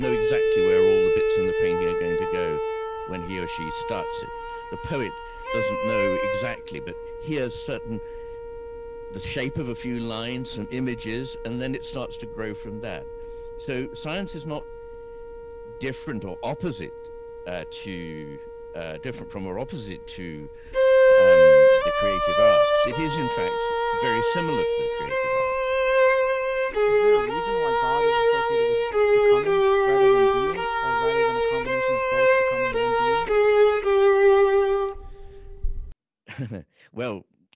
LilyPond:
\new Staff \with { instrumentName = "violin" } { \time 4/4 \tempo 4 = 55 a'2. ais'4~ | ais'4 c''4 ais'2~ | ais'1~ | ais'1~ |
ais'2. c''4 | d''4 ais'2 c''4~ | c''8 gis'8 ais'4. gis'8 g'4 | ais'4 c''4 ais'8 gis'8 g'4 | }